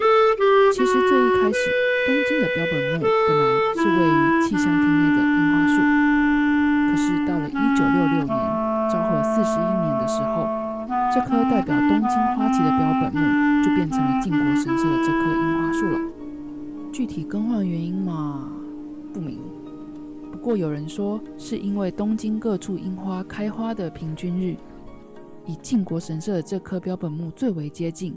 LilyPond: \new Staff \with { instrumentName = "clarinet" } { \time 4/4 \tempo 4 = 80 a'8 g'8 fis'4 b'2 | a'4 e'4 d'2~ | d'2 cis'4 a4~ | a2~ a8 b8 c'8 d'8 |
b8 c'4 d'4 c'8 d'8 e'8~ | e'4. d'2~ d'8~ | d'1~ | d'1 | }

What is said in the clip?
其实最一开始。东京的标本木本来是位于气象厅内的樱花树，可是到了一九六六年昭和四十一年的时候，这棵代表东京花期的标本木就变成了靖国神社的这棵樱花树了。具体更换原因嘛不明，不过有人说是因为东京各处樱花开花的平均日，以靖国神社的这棵标本木最为接近。